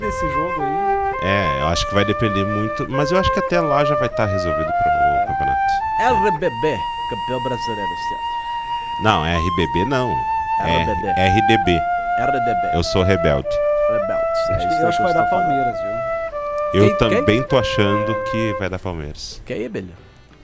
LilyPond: \new Staff \with { instrumentName = "flute" } { \time 4/4 \tempo 4 = 103 c''4 g'4 c''4 d''4~ | d''4 c''4 d''4 dis''4 | f''4 g''4 a''4 ais''4~ | ais''1 |
c'''8 ais''8 a''2 g''4 | f''2 e''4 d''4 | e''4 f''2 e''4 | d''2 c''2 | }